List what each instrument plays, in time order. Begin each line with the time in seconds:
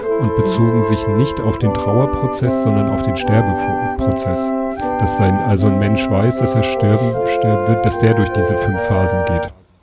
0.00 tuba A3, saxophone E4, horn A4, flute C5
1.59 tuba B3, saxophone D4, horn G4, flute D5
2.41 saxophone C4, tuba C4, flute E5
3.18 tuba B3, saxophone D4, flute G5
3.95 saxophone C4, tuba C4, flute E5
4.75 tuba B3, saxophone D4, flute G5
5.56 saxophone C4, tuba C4, flute E5
6.34 saxophone G4, horn C5
6.75 tuba A#3
7.12 tuba A3, saxophone F4, flute F5
7.91 tuba A#3, horn A#4, flute G5
8.29 tuba A3, horn C5
8.70 tuba A#3, saxophone A#4, horn D5